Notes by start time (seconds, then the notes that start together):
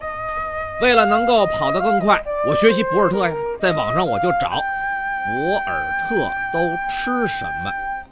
0.00 D#5
0.89 F5
1.35 D#5
1.79 F5
1.99 D#5
2.25 D5
2.68 C5
3.12 A#4
3.59 D#5
4.04 F5
4.49 G5